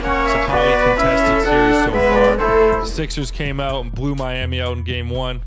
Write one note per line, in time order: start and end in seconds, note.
0.00 0.47 A#3
0.00 0.48 C#4
0.00 0.50 C#5
0.00 0.25 F#5
0.25 0.49 E5
0.50 0.96 B3
0.50 0.97 F#4
0.50 1.21 B4
0.50 0.96 D5
0.96 1.44 C#4
0.96 1.44 E4
0.96 1.44 E5
1.21 1.92 A4
1.44 1.90 D4
1.44 1.92 D4
1.44 1.91 F#5
1.90 2.39 G#3
1.90 2.38 B3
1.90 2.37 B4
1.90 2.14 E5
2.14 2.38 D5
2.37 2.89 A3
2.37 2.88 E4
2.37 2.84 A4
2.37 2.86 C5